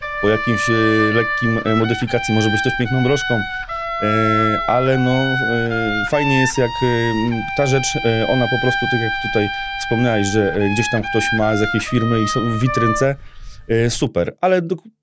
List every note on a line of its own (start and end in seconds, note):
0.01 1.64 D5
1.64 1.83 E5
1.83 2.03 F#5
2.07 2.84 G5
2.84 3.66 F#5
3.68 4.90 E5
4.90 5.69 F#5
5.69 6.10 F5
6.12 6.53 A5
6.54 7.31 A#5
7.31 10.58 G5
10.59 10.99 G#5
11.02 11.41 G5
11.41 11.82 F5
11.85 12.65 D#5
12.65 13.06 D5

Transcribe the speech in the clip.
po jakimś e, lekkim e, modyfikacji, może być też piękną broszką, ale no fajnie jest jak ta rzecz, ona po prostu, tak jak tutaj wspomniałeś, że gdzieś tam ktoś ma z jakiejś firmy i w witrynce, super, ale